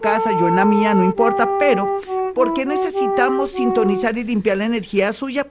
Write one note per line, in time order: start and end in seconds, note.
0.00 1.14 A4
1.14 2.01 G4
2.03 2.32 F#4
2.33 2.62 E4
2.63 2.90 F#4
2.90 3.48 G4
3.50 4.09 F#4